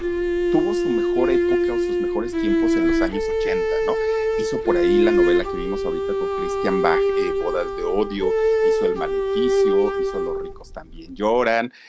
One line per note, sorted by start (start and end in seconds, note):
0.00 2.33 F4
2.33 3.11 E4
3.12 4.65 A4
4.65 5.43 F4
5.44 8.16 G4
8.20 8.95 A4
8.95 10.51 G4